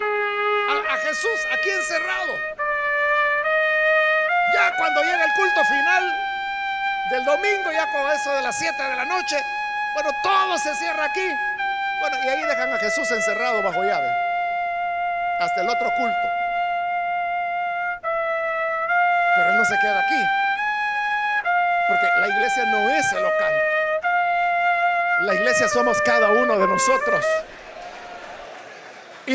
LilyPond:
\new Staff \with { instrumentName = "trumpet" } { \time 4/4 \tempo 4 = 70 gis'4 dis''2 d''4 | dis''4 f''8 fis''8 gis''4 g''4~ | g''4 gis''2.~ | gis''4. g''4 e''4. |
f''1~ | f''4 e''4 f''4 g''4 | gis''4 f''4 g''4 dis''4 | f''4. dis''8 d''4 c''8 d''16 dis''16 | }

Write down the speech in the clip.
a, Jesús aquí encerrado. Ya cuando llega el culto final del domingo, ya con eso de las 7 de la noche, bueno, todo se cierra aquí. Bueno, y ahí dejan a Jesús encerrado bajo llave, hasta el otro culto. Pero Él no se queda aquí, porque la iglesia no es el local. La iglesia somos cada uno de nosotros. Y